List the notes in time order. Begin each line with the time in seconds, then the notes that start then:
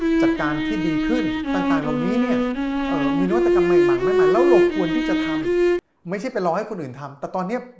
0.00 E4
0.35 D#4
1.44 C#4
1.83 B3
2.54 C#4
3.29 F4
3.99 F#4
4.34 F4
4.70 D#4
5.43 F4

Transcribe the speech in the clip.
จัดการที่ดีขึ้นต่างๆ เหล่านี้เนี่ยเอ่อมีนวัตกรรมใหม่ๆไม่ใหม่แล้วเราควรที่จะทำไม่ใช่ไปรอให้คนอื่นทำแต่ตอนเนี้ย